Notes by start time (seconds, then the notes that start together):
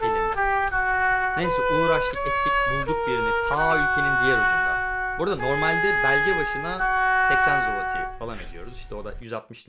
0.00 A4
0.35 G4
0.70 F#4
1.42 B4
2.14 C#5
2.86 A#4
3.56 F#4
5.38 G#4
6.77 F#4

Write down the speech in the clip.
elinden. Neyse uğraştık ettik bulduk birini ta ülkenin diğer ucunda. Burada normalde belge başına 80 zloty falan ödüyoruz. İşte o da 160